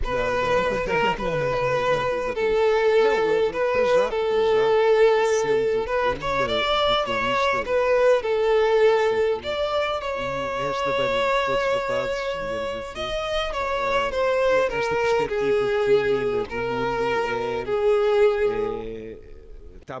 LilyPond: \new Staff \with { instrumentName = "violin" } { \time 4/4 \tempo 4 = 102 b'4. ais'8 b'2 | a'2 b'4 a'4~ | a'2 b'8 cis''8 d''4 | cis''4 b'4 a'2 |
d''4 cis''2.~ | cis''2 dis''4 cis''4 | c''4 ais'4 gis'2 | ais'2 gis'2 | }